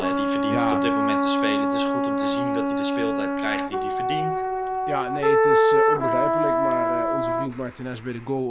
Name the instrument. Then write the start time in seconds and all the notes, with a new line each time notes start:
trombone
0.00 C#4
3.71 F#4
5.21 A4
5.99 E4